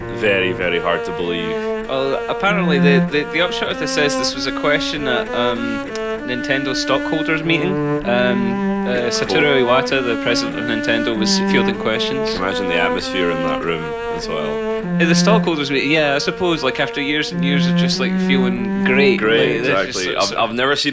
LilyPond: \new Staff \with { instrumentName = "cello" } { \time 4/4 \tempo 4 = 97 ais,4 ais4 a4 ais4 | f4 ais4 c'4 cis'4 | a8 b8 cis'8 a8 d'2 | d4 g4. a8 b4 |
cis'4 d'4 g4 a4 | b4 c'4 ais4 a4 | f4 ais2. | f4 fis4 g4 d4 | }